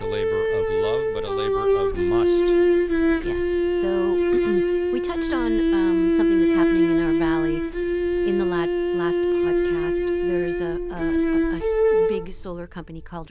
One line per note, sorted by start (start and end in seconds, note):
0.00 1.26 A4
1.26 1.91 G4
1.95 2.89 F4
2.89 3.21 E4
3.22 5.13 F4
5.13 7.72 E4
7.72 10.95 F4
10.98 11.60 E4
11.60 12.25 A4